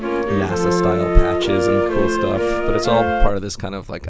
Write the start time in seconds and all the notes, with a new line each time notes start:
0.00 A#3 C#4 F4 C#5
0.26 D#4 G4
0.47 F3 F4 A4 C5
0.97 D#5
1.42 A#3 A#4 D5
1.88 A3 C5
2.35 A#3 A#4 D5
2.61 D#5
2.83 A3 C5 F5